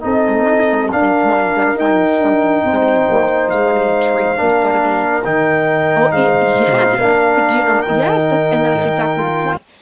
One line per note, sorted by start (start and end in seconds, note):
0.00 0.91 C4
0.00 0.87 D#4
0.00 0.91 A4
0.00 0.90 D#5
0.91 1.76 D4
0.91 1.75 D4
0.91 2.64 A#4
0.91 1.78 F5
1.75 2.18 D#4
1.75 4.35 D#4
1.75 3.49 G5
2.18 2.62 D4
2.64 3.07 C4
2.64 4.38 C5
3.09 3.52 A#3
3.49 4.39 G#3
3.49 5.23 F5
4.35 5.24 A#3
4.35 5.22 D4
4.35 6.12 A#4
5.24 6.11 D#3
5.24 6.98 D#4
5.24 6.11 G5
6.11 6.98 G#3
6.11 6.97 C5
6.11 7.82 F5
6.97 7.86 A#3
6.97 7.86 D4
6.97 9.57 A#4
7.82 9.57 D#3
7.82 9.55 G5
7.88 9.17 D#4
9.17 9.57 F4